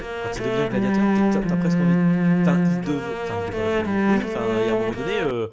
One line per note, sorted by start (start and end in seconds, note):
0.00 0.35 A#3
0.39 0.71 A3
0.71 1.41 G3
1.44 2.83 F3
2.83 3.52 A#3
3.52 3.85 A3
3.85 4.20 G3
4.22 4.93 A3
4.93 5.29 A#3